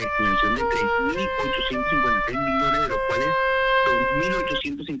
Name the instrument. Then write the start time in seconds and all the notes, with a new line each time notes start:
oboe
0.00 D5
0.58 A#4
1.14 C5
1.72 D5
2.32 E5
2.89 C5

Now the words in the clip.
destinación de 3.853 millones, de los cuales 2.850